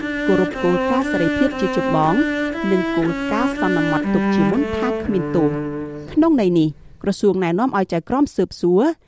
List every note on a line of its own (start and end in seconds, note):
0.00 0.50 D4
0.54 1.02 C4
1.02 1.51 D4
1.51 2.01 C4
2.06 2.53 D4
2.53 3.03 E4
3.05 3.55 C#4
3.55 4.03 D4
4.03 4.54 G3
4.54 5.05 A3
5.06 6.06 D3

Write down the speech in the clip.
គោរពគោលការណ៍សេរីភាពជាចម្បងនិងគោលការណ៍សន្មត់ទុកជាមុនថាគ្មានទោសក្នុងន័យនេះក្រសួងណែនាំឲ្យចៅក្រមស៊ើបសួរ